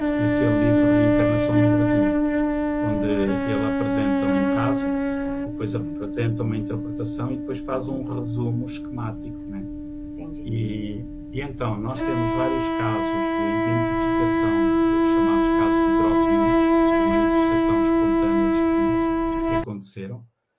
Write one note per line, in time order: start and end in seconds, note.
0.00 3.27 D4
3.27 5.44 C#4
5.44 11.99 D4
11.99 19.62 E4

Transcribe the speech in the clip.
naquele livro Reencarnação no Brasil, onde ele apresenta um caso, depois uhum. apresenta uma interpretação e depois faz um resumo esquemático, né? Entendi. E, e então, nós temos vários casos de identificação, de, chamados casos de drop-in, de manifestação espontânea de espíritos, que aconteceram